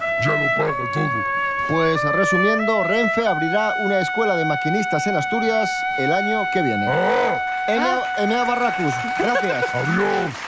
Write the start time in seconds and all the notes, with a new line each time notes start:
0.00 E5
0.66 C#5
1.94 D5
2.59 E5
3.25 F#5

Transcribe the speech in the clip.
Ya lo paga todo. Pues resumiendo, Renfe abrirá una escuela de maquinistas en Asturias el año que viene. M.A. M.A. Barracus, gracias. Adiós.